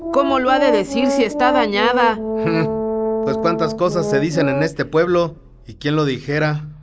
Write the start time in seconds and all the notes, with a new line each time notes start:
0.00 E4
0.45 D4
0.84 C#4
1.29 D4
1.72 B3
2.13 A3
3.85 G#3
4.30 C#4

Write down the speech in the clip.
¿Cómo lo ha de decir si está dañada? pues cuántas cosas se dicen en este pueblo. ¿Y quién lo dijera?